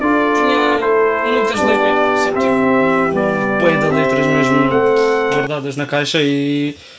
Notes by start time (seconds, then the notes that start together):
0.00 D4 F4 A4 D5
0.76 A3 E4 C5
1.53 D4 G4 D5
1.60 B3
2.34 C4 E5
3.11 G3 B3 D5
3.89 C4 E5
4.69 A3 A4 F#5